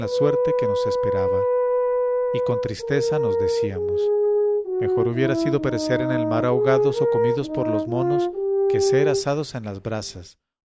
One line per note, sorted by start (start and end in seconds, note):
0.00 2.77 B4
2.79 3.71 A#4
3.72 4.64 G#4
4.64 5.10 F#4
5.11 5.56 E4
5.56 6.48 D#4
6.48 6.93 G#4
6.93 7.39 A#4
7.41 7.86 D#4
7.86 8.32 F4
8.33 9.25 G4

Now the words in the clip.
la suerte que nos esperaba. Y con tristeza nos decíamos Mejor hubiera sido perecer en el mar ahogados o comidos por los monos que ser asados en las brasas.